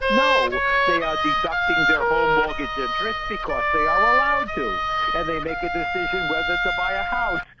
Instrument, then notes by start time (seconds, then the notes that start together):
oboe
0.00 C5
0.50 C#5
1.00 D#5
1.51 F5
1.99 A#4
2.47 D#5
3.48 D5
4.47 D#5
5.47 F5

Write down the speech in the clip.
No. They are deducting their home mortgage interest because they are allowed to. And they make a decision whether to buy a house